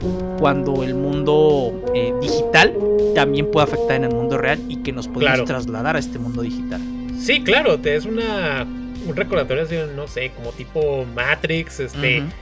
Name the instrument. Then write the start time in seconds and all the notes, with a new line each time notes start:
tuba
0.02 F#3
1.82 B3
2.28 A#3
2.73 G#3
3.66 A#3
4.55 B3